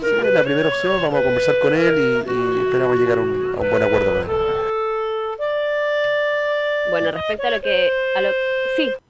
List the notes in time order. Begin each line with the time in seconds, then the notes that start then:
0.02 A#4
0.23 B4
0.44 C#5
1.12 B4
1.78 A#4
2.25 F#4
3.58 B4
4.26 A4
5.38 D5
7.13 D#5
7.38 C#5
7.62 C5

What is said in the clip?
Sí, es la primera opción, vamos a conversar con él y, y esperamos llegar a un, a un buen acuerdo con él. Bueno, respecto a lo que... A lo, sí,